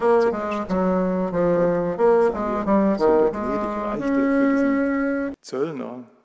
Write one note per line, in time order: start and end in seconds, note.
0.00 0.31 A#3
0.31 0.65 G#3
0.68 1.32 F#3
1.32 1.97 F3
1.97 2.30 A#3
2.33 2.65 G#3
2.65 2.98 G3
2.98 3.31 D#3
3.32 3.98 G#3
3.98 5.31 C#4